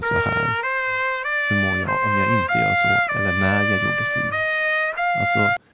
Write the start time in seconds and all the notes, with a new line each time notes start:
0.01 A#4
0.62 C5
1.24 D5
1.87 C5
2.48 F5
3.08 D5
4.31 D#5
4.96 F5